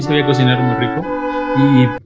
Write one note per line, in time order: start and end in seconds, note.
0.00 0.49 D4
0.00 0.51 F#4
0.00 1.01 A4
0.00 0.99 F#5
0.51 1.00 C#4
0.51 1.00 E4
0.99 1.98 B3
0.99 1.98 D4
0.99 1.98 B4
0.99 1.97 G#5